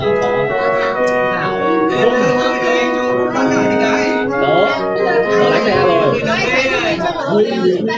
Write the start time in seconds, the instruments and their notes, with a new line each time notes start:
0.00 tuba G#3, trombone G#4, horn B4, trumpet E5
0.48 tuba A#3, trombone F#4, horn C#5
0.94 tuba B3, horn B4, trumpet D#5
1.41 tuba F#3, horn A#4, trumpet C#5
1.90 tuba B3, horn B4, trumpet D#5
3.33 tuba C4, trombone D#4, horn G#4, trumpet F#5
4.26 trombone C#4, tuba C#4, trumpet F5
4.76 tuba F#3, horn A#4, trumpet D#5
4.98 trombone C4
5.12 trombone A#3
5.23 tuba G#3, trombone C4, horn G#4
5.71 tuba C#3, trombone F4, trumpet C#5